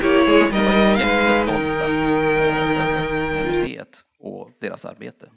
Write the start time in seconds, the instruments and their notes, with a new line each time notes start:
0.00 cello A#3, viola E4, violin G4 C#5
0.25 cello G#3, violin G#4
0.50 cello G3, viola D#4, violin A#4 D#5
0.95 cello G#3, violin F5
1.01 violin B4
1.46 cello D#3, violin A#4 G5
3.44 viola F4